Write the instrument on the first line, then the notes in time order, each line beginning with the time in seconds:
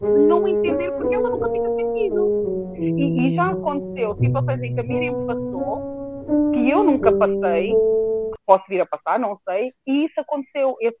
tuba
0.01 G#3
0.67 C#4
1.02 B3
1.40 A#3
2.09 G#3
2.44 F#3
2.77 E3
3.46 F#3
4.19 B2
4.89 B3
5.56 C#4
6.28 D4
7.01 G3
7.67 A3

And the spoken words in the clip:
de não entender, porque ela nunca tinha sentido. E, e já aconteceu situações em que a Miriam passou que eu nunca passei, que posso vir a passar, não sei, e isso aconteceu, esse